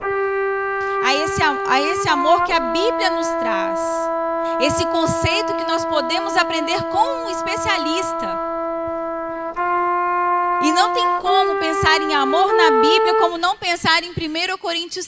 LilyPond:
\new Staff \with { instrumentName = "trombone" } { \time 4/4 \tempo 4 = 144 g'1~ | g'4 f'4 e'2~ | e'1~ | e'1~ |
e'1~ | e'2. f'4~ | f'2. g'4~ | g'2 a'2 | }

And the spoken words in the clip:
A esse, a esse amor que a Bíblia nos traz. Esse conceito que nós podemos aprender com um especialista. E não tem como pensar em amor na Bíblia como não pensar em 1 Coríntios